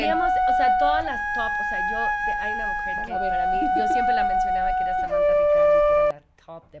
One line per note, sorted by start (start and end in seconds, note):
0.00 1.02 F#5
1.04 3.07 G#5
3.08 5.09 F#5
5.09 6.11 D5